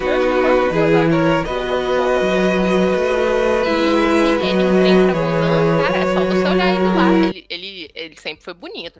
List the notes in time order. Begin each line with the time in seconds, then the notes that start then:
0.00 B3 D#4 F#4 B4
0.70 E3 E4 G#4
1.10 A#4 C#5
1.44 B3 F#4 B4 D#5
2.21 F#3
2.95 A3
3.64 G#3 E4 E5
4.39 F#3 F#4 D#5
5.11 E3 G#4 C#5
5.87 F#3 F#4
6.59 A#4
6.93 E4